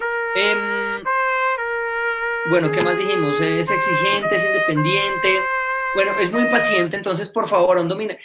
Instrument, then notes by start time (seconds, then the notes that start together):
trumpet
0.00 A#4
1.05 C5
1.57 A#4
2.63 G#4
3.66 C5
4.21 D#5
4.76 C5
6.32 D#5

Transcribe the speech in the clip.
Em, bueno, ¿qué más dijimos? Es exigente, es independiente. Bueno, es muy impaciente, entonces por favor, un domina.